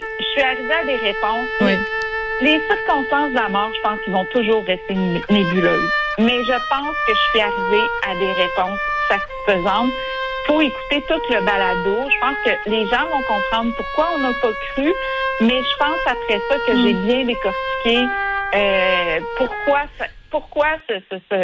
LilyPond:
\new Staff \with { instrumentName = "oboe" } { \time 4/4 \tempo 4 = 97 a'1~ | a'1 | ais'8 c''8 d''4 dis''4 d''4 | ais'4 c''4 d''4 c''4~ |
c''2 ais'4. gis'8~ | gis'8 ais'8 c''4 cis''2 | c''4 cis''8 c''8 ais'2 | c''4 g'4 c''4 ais'8 gis'8 | }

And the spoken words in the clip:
je suis arrivée à des réponses. Oui. Les circonstances de la mort, je pense qu'ils vont toujours rester né- nébuleuses. Mais je pense que je suis arrivée à des réponses satisfaisantes. faut écouter tout le balado. Je pense que les gens vont comprendre pourquoi on n'a pas cru, mais je pense après ça que j'ai mm. bien décortiqué euh, pourquoi pourquoi ce, ce,